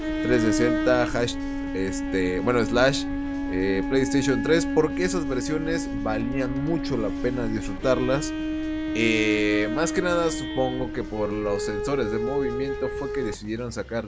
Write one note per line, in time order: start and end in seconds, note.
0.00 1.11 D#4
1.11 7.78 C#4
7.81 11.12 D#4
11.12 13.34 G#4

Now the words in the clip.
360 este, bueno, slash eh, PlayStation 3 porque esas versiones valían mucho la pena disfrutarlas. Eh, más que nada supongo que por los sensores de movimiento fue que decidieron sacar